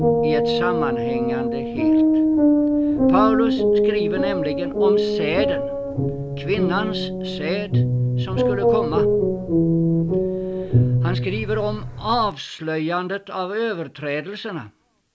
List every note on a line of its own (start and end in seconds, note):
0.00 1.77 A#3
1.77 2.36 D#4
2.37 2.96 D4
2.98 3.57 C4
3.57 4.16 G#3
4.16 4.74 C#4
4.74 5.33 G#3
5.36 5.95 C#4
5.97 6.55 C#3
6.55 7.71 F#3
7.71 8.31 B2
8.36 8.61 B3
8.61 8.90 A#3
8.93 9.18 G#3
9.18 9.48 F#3
9.48 10.07 E3
10.09 10.68 F#3
10.72 11.32 B2